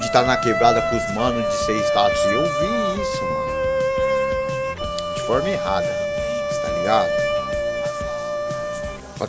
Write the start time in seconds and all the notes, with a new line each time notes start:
0.00 E5
1.18 D5
2.96 C5
4.77 D5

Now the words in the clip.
de tá na quebrada com os manos de ser status. E eu vi isso, mano. De forma errada. Tá ligado? Pra